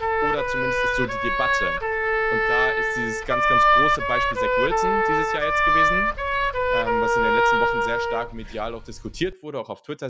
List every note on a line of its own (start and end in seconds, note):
0.00 0.36 A4
0.37 1.07 B4
1.07 1.80 C#5
1.80 3.25 A4
3.29 3.98 D5
3.98 4.34 C#5
4.35 4.70 B4
4.70 5.40 A4
5.40 6.12 D5
6.17 6.53 C#5
6.53 6.85 B4
6.85 8.30 A#4